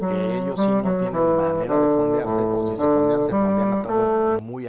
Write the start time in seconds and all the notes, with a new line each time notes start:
0.00 F#3
0.56 G3
0.83 F#3
1.12 E3
1.67 D3
2.22 A2
2.77 D3
3.30 G3
3.87 A3